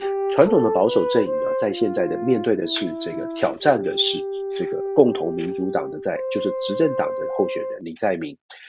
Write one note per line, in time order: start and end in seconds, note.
0.00 0.42 G4
0.44 0.83 A4
0.83 1.25 B4
1.25 1.67 C5
1.67 2.51 F4
2.53 3.59 E4
3.60 6.13 G4
6.13 7.81 C5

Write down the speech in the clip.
传统的保守阵营啊，在现在的面对的是这个挑战的是这个共同民主党的在就是执政党的候选人李在明。